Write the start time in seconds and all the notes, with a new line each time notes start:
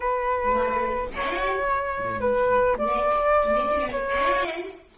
0.00 B4
1.15 C#5
2.20 B4
2.78 D5
3.91 C#5